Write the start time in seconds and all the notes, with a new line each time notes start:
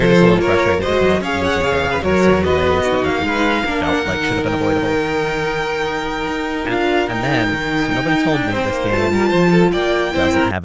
0.00 F3 F4 A4 C5
0.38 A#3 A#4 C#5
0.79 F#4 C5 D#5
0.86 G#3
1.01 F#3
1.20 C#4 G#4 C#5 F5
1.43 F#5
1.62 C#3 F5
1.91 B4
2.01 F#3 F#4 A#4 C#5
2.43 B3 B4 D#5
2.82 D#4 F#4
3.04 A#3 F5
3.22 G#3 B4
3.64 A#3 D4 A#4
3.82 F#5
4.04 D#3 D#4
4.46 G5
6.27 D#4
6.68 D4 F4 F5
7.07 D#4 G5
7.51 D#3
7.91 D#4
8.32 D4
8.51 C4 C5
8.69 A#3
8.91 A3 F4 A5
9.11 G3 A#4
9.28 F3 C5
9.51 A4
9.71 A#3 D5 G5
10.11 C4 E4 C5
10.32 A#4